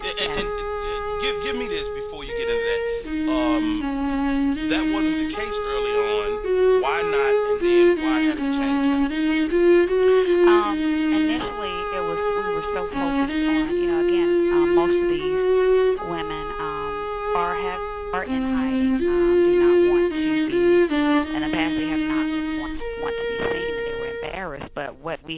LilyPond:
\new Staff \with { instrumentName = "viola" } { \time 4/4 \tempo 4 = 79 gis'2. ais'4 | dis'4 cis'4 dis'4 gis'4~ | gis'8 fis'8 gis'4 f'8 dis'8 cis'4 | dis'8 f'8 fis'8 f'8 dis'4 gis'4~ |
gis'4 cis'8 dis'8 f'2 | fis'4 gis'2. | c'4 f'4. dis'8 f'8 d'8 | dis'2 ais'2 | }